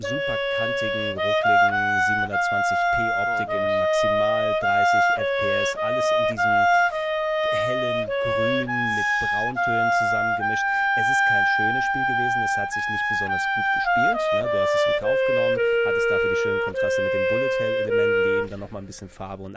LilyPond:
\new Staff \with { instrumentName = "clarinet" } { \time 4/4 \tempo 4 = 104 cis''2 dis''8 f''8 fis''4 | f''2 dis''2 | f''4 cis''4 dis''4 f''4 | dis''2 cis''4 gis''4~ |
gis''8 f''4. g''2~ | g''2 gis''4 g''4 | f''8 dis''8 d''4 c''4 ais'4~ | ais'4 c''2 ais'4 | }